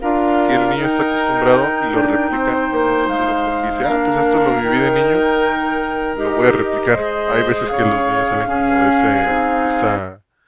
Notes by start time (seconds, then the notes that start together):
0.00 D4 F4 A#4 F5
0.76 D#4 G5
1.92 D4
2.30 C4 C5
2.71 A#3
3.07 G#3 F5
3.84 A#3 D4 A#4
4.62 D#3 D#4 G5
6.16 D#4 G4 D#5
6.93 G#3 G#4 C5
7.67 C#3 C#5 F5
8.46 C#4 G#4
9.24 C4 D#4